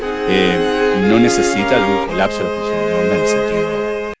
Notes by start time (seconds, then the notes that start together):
0.00 C4 D#4 G#4 F#5
1.02 C#4 F4 F5
1.56 G4 A#4
2.07 G#3 G#4 C5 D#5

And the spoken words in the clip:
eh, no necesita de un colapso de la función de onda en el sentido